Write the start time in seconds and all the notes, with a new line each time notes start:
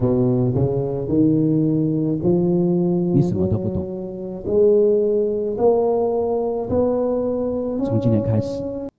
0.00 B2
0.55 C#3
1.08 D#3
2.22 F3
3.33 F#3
4.46 G#3
5.58 A#3
6.69 B3
7.78 C#4